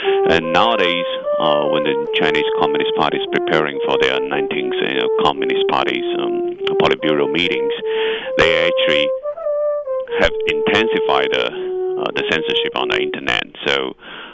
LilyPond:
\new Staff \with { instrumentName = "horn" } { \time 4/4 \tempo 4 = 146 g'4 c''2 d''4 | c''8 ais'8 a'2~ a'8 g'8 | f'4 ais'4 a'8 g'8 fis'4 | a'4 g'4 f'2 |
g'4 c''8 a'8 ais'4 a'4 | c''2~ c''8 d''16 e''16 d''4 | c''8 ais'8 a'2. | fis'4. gis'8 ais'4 fis'4 | }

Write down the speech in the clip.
And nowadays, uh, when the Chinese Communist Party is preparing for their 19th you know, Communist Party's um, Politburo meetings, they actually have intensified the, uh, the censorship on the internet. So